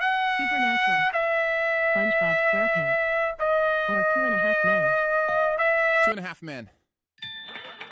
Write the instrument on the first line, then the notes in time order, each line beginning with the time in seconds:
trumpet
0.00 F#5
1.13 E5
3.39 D#5
5.58 E5